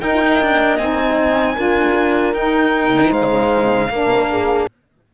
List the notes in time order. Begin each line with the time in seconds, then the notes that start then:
0.00 D#4 A#4 D#5 G5
0.40 D4
0.77 C4 D#4 G#5
1.55 D4 F4 A#4
2.33 D#4 G5
3.10 G#3 C5 F5
3.89 A#3 D4 A#4
4.30 G#4